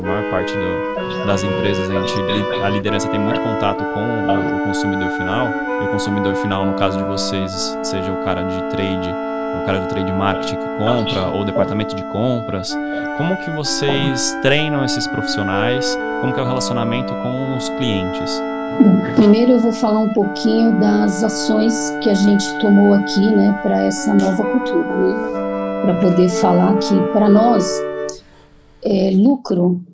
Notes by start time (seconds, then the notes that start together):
0.00 G#3 D#4 G#4 B4
0.52 B4
0.94 F#3 F#4 C#5
1.43 A#4
1.87 B3 B4 D5
2.82 C#4 E4 A4 E5
3.75 D4 F#5
5.18 C#4
5.64 B3 B4
6.56 G3 E5
7.51 A3 C#4 A4
12.67 D4 F#5
13.61 C#4 E4 G5
14.54 D4 F#5
15.02 C#4
15.50 B3 B4
15.96 A3
16.42 G3 E5
17.34 A3 C#4 A4
20.15 D3 D4 F#5
23.45 D4
23.94 C#4
24.39 B3 B4
24.87 A3
25.31 G3 E5
26.26 A3 C#4 A4
26.72 D5
27.21 D3 F#4